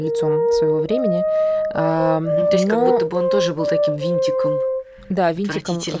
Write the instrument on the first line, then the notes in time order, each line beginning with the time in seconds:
horn
0.00 A#4
0.88 D#5
1.74 D5
1.96 C5
2.24 D5
2.68 A#4
3.11 C5
3.57 D5
3.98 C5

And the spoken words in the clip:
лицом своего времени. А, ну, то есть но... как будто бы он тоже был таким винтиком. Да, винтиком в,